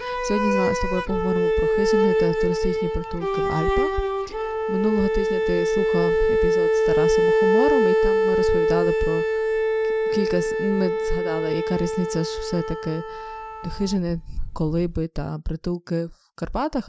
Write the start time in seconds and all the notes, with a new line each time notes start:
0.00 B4
1.07 A4
3.19 G4
4.32 A4